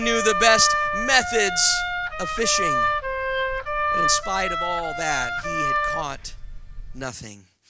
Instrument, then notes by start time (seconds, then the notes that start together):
oboe
0.00 D5
1.19 F5
2.10 D#5
2.41 D5
3.02 C5
3.65 D5
4.21 E5
4.82 F5
5.42 D5